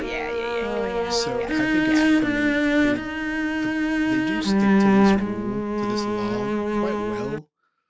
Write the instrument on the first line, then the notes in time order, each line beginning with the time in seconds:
cello
0.00 A#3
1.48 D#4
2.22 D4
2.96 D#4
4.44 G3
5.19 G#3